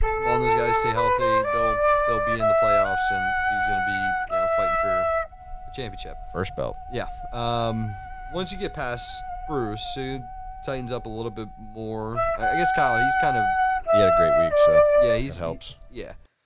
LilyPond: \new Staff \with { instrumentName = "flute" } { \time 4/4 \tempo 4 = 126 a'2 b'8 c''8 d''4~ | d''4 e''4 fis''2~ | fis''4 e''2 fis''4~ | fis''1~ |
fis''1~ | fis''1~ | fis''4. e''8 fis''2~ | fis''4 e''4. d''4. | }